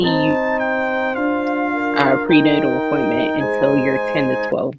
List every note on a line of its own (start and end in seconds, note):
0.00 1.15 C4
0.00 1.14 D#4
0.00 1.70 C5
0.00 0.59 A5
0.59 1.15 G5
1.14 2.28 D4
1.14 2.27 F4
1.14 2.28 F5
1.73 3.39 A#4
2.27 4.52 D#4
2.27 3.40 D#4
2.27 3.38 G5
3.38 4.52 G#3
3.38 4.52 C5
3.38 4.52 G#5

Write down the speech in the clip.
you uh, prenatal appointment until you're 10 to 12